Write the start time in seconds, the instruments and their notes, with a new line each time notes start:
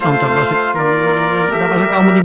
0.00 bassoon A3, trombone F4, trumpet C5 F5
0.73 bassoon A#3, trumpet A#4 D5
1.49 bassoon A3, trombone G4, trumpet E5
1.86 bassoon G3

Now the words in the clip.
want daar was ik toen, eh, daar was ik allemaal niet